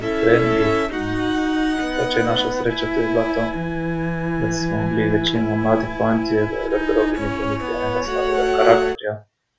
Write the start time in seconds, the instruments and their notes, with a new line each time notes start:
0.00 cello C#4, viola E4, violin A4 E5
0.89 cello D#4, viola D#4, violin F#4 F#5
1.79 cello B3, violin B4
2.66 cello E4, viola E4, violin G#5
3.54 cello E3
5.38 cello E4
6.71 cello D#4
7.15 cello C#4, violin C#5
7.60 cello B3
8.06 cello A3, viola F#4, violin F#5